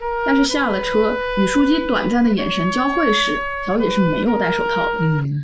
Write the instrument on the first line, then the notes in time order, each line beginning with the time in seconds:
oboe
0.00 A#4
0.49 B4
2.36 C#5
3.78 B4
4.26 A#4